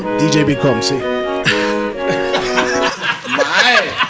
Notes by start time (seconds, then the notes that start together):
0.00 G#3 D#4 G#4 B4
0.48 A#3 F#4 C#5
0.54 C#4
0.99 B3 D#5
1.22 A#3 C#4
1.44 G#3 D#4 G#4 B4
1.91 A#3 C#4 F#4 C#5
2.43 B3 D#5
2.67 C#4 E5